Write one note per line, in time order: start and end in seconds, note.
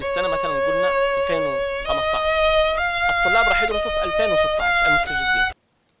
0.01 1.85 C#5
1.85 2.77 D#5
2.77 3.70 F5
3.71 4.59 D#5
4.59 5.05 F5
5.06 5.52 F#5